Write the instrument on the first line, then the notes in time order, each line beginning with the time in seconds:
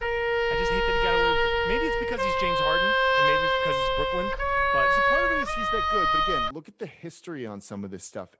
oboe
0.00 A#4
2.17 C5
4.38 C#5
5.45 D#5